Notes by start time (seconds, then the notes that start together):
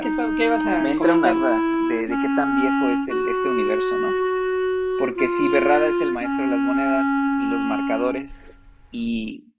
0.00 D#4
0.99 E4
2.07 C#4
3.07 F#4
5.14 F4
6.19 C#4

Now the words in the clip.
qué, está- qué ibas a me entra una duda de, de qué tan viejo es el, este universo, ¿no? Porque si Berrada es el maestro de las monedas y los marcadores, y